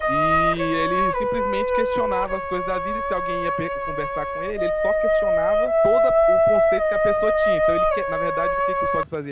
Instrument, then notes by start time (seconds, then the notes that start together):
flute
0.00 D#5
0.58 C#5
1.13 B4
2.27 C#5
4.53 D#5
5.66 E5
6.78 D#5
7.90 C#5